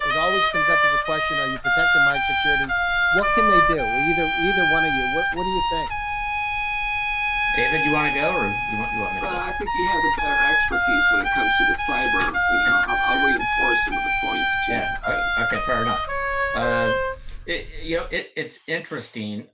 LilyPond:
\new Staff \with { instrumentName = "oboe" } { \time 4/4 \tempo 4 = 112 dis''4 d''4 dis''4 f''4 | g''4 f''4 d''4 g''4~ | g''2 ais''4 gis''4~ | gis''1~ |
gis''2 ais''4 gis''4 | f''4 g''4 gis''4 f''4 | g''4 gis''4 g''2 | f''4 dis''4 cis''4 c''4 | }